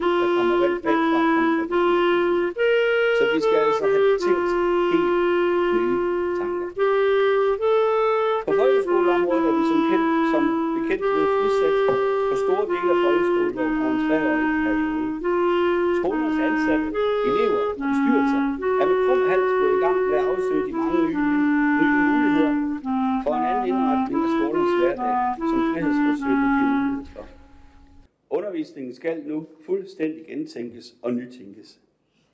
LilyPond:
\new Staff \with { instrumentName = "clarinet" } { \time 4/4 \tempo 4 = 71 f'4 e'4 f'4 ais'4 | a'8 g'8 f'2. | g'4 a'4 g'8 f'8 e'4~ | e'4 g'2 f'4 |
dis'2 f'4 dis'4 | gis'4 cis'4 fis'2~ | fis'8 e'8 d'2 c'8 b8 | c'8 e'8 f'8 b8 e'8 d'8 cis'4 | }